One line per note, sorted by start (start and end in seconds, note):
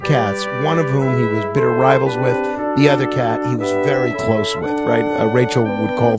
0.00 1.03 G3
0.00 1.00 G4
0.00 1.53 B4
0.00 1.00 D5
1.00 1.54 G#3
1.00 2.05 E4
1.00 1.51 E5
1.53 2.03 A3
1.53 2.04 A4
1.53 2.05 C5
2.03 2.29 B3
2.03 3.57 D4
2.03 2.56 G4
2.03 2.57 B4
2.31 2.57 C4
2.57 4.10 D4
2.57 3.58 F#4
2.57 3.59 A4
3.57 4.09 B3
3.57 4.10 G4
3.57 4.61 E5
4.10 4.61 C#4
4.10 4.63 E4
4.10 5.65 A4
4.62 5.13 D4
4.62 6.15 D4
4.62 5.64 F#5
5.13 5.65 C#4
5.64 6.15 B3
5.64 6.15 B4
5.64 6.15 G5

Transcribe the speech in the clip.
cats. One of whom he was bitter rivals with. The other cat he was very close with. Right, uh, Rachel would call